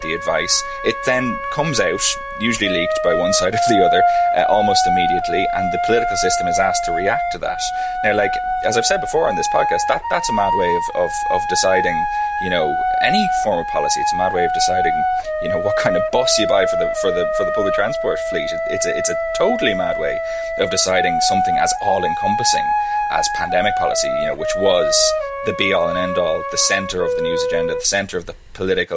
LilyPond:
\new Staff \with { instrumentName = "flute" } { \time 4/4 \tempo 4 = 69 cis''2. dis''4 | f''4 fis''4 f''2~ | f''8 fis''2 gis''4 ais''8~ | ais''8 gis''2 fis''4 gis''8~ |
gis''8 fis''4 dis''4 e''4 dis''8~ | dis''8 e''2.~ e''8 | fis''4 gis''2 fis''8 e''8 | dis''4 cis''2 b'4 | }